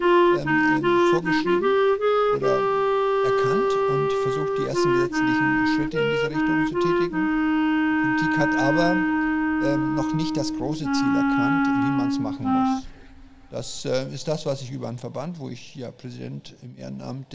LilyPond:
\new Staff \with { instrumentName = "clarinet" } { \time 4/4 \tempo 4 = 150 f'4 dis'4 f'4 dis'8 f'8 | g'4 gis'4 g'2~ | g'2.~ g'8. f'16~ | f'8. dis'2 ais'4 dis'16~ |
dis'8. f'4 dis'2~ dis'16~ | dis'1~ | dis'2. cis'4~ | cis'2. c'4 | }